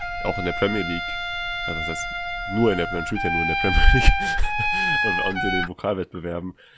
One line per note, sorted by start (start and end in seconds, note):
0.00 3.12 F5
3.14 4.39 G5
4.43 5.34 G#5
5.34 5.66 F#5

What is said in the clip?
auch in der Premier League, also das heißt, nur in der, man spielt ja nur in der Premier League und in den Pokalwettbewerben,